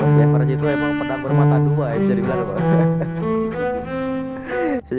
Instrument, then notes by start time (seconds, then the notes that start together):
double bass
0.00 D3
0.64 D4
1.28 D3
1.93 G3
2.27 F#3
2.59 E3
3.21 A3
3.53 B3
3.85 C4
4.48 B3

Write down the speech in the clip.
leverage itu emang pedang bermata dua ya bisa dibilang ya bang. saya